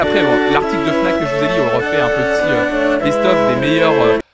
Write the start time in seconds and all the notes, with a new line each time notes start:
0.00 D4 F#4 A4 D5
0.60 C#4 E4 E5
0.90 B4
1.19 A3 A4 C#5
1.79 D4 D5 F#5
2.12 C#4
2.39 B3 D4
2.70 A3 C#5
2.99 G#3 E4 B4 E5
3.58 A4 C5
3.64 A3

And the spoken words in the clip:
Après, l'article de Fnac que je vous ai lu refait un petit euh, best-of des meilleurs, euh,